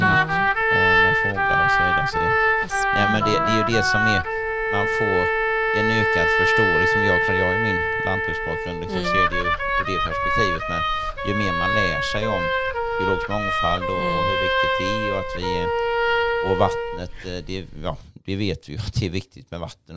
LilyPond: \new Staff \with { instrumentName = "oboe" } { \time 4/4 \tempo 4 = 113 fis'8 g'8 a'4. g'4. | a'4 g'4 e'4 fis'4 | a'1~ | a'1~ |
a'4 d''8 cis''16 d''16 cis''8 dis''8 cis''4 | dis''4 cis''2 c''4 | ais'4 dis''4 c''2~ | c''4 ais'2. | }